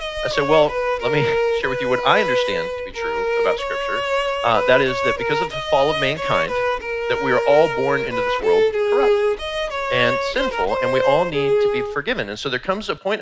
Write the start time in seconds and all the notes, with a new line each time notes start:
0.00 D#5
0.32 C#5
0.68 B4
0.99 A#4
1.61 B4
2.94 A#4
3.57 C#5
4.53 B4
4.86 C#5
5.17 A#4
5.50 D#5
6.16 C#5
6.47 B4
6.80 A#4
8.09 B4
8.42 A4
8.72 G#4
9.38 D#5
9.70 C#5
10.36 C5
10.50 A#4
10.68 C5
11.32 G#4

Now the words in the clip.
I said, well, let me share with you what I understand to be true about Scripture. Uh, that is that because of the fall of mankind, that we are all born into this world corrupt. and sinful, and we all need to be forgiven. And so there comes a point